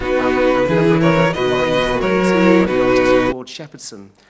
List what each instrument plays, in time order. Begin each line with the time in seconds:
0.00 cello B3, viola D#4, violin F#4 B4
0.67 cello E3, viola E4, violin G#4
1.00 violin A#4 C#5
1.33 cello B2, viola F#4, violin B4 D#5
2.00 cello F#3, violin A#4 C#5
2.33 viola E4
2.66 cello B2, viola D#4, violin F#4 B4